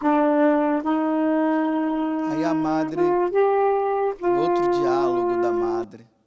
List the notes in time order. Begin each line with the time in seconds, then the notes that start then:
0.02 D4
0.82 D#4
2.92 F4
3.30 G4
4.19 F4